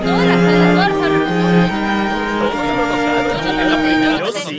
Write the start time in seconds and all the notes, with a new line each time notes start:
0.00 F3 C4 G#4 F5
0.44 D4
0.84 D#3 D#4 G4 G5
1.27 F3 G#4
1.68 G3 A#4
2.11 G#3
2.51 A#3 D4 F5
3.36 D#4 G5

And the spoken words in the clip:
Toda la sala, toda la sala eso- lo notó sí. y yo no lo noté. No, yo no, dije, Todos la- lo notaron. Yo no lo la noté, primera yo vez no lo noté.